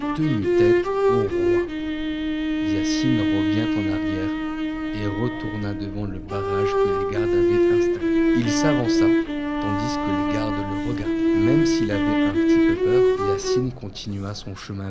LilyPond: \new Staff \with { instrumentName = "viola" } { \time 4/4 \tempo 4 = 141 d'8 dis'8 f'4 g'4 f'4 | dis'1~ | dis'1~ | dis'2~ dis'8. g'4~ g'16~ |
g'8. f'2 e'4 d'16~ | d'8. e'4 d'2~ d'16~ | d'2 e'2 | d'4 e'4 fis'4 g'8 fis'8 | }